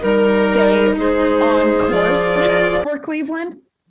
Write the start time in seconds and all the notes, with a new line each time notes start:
0.00 G3 D#4 A#4
0.96 G#3 G#4 C5
1.87 F3 F4 D5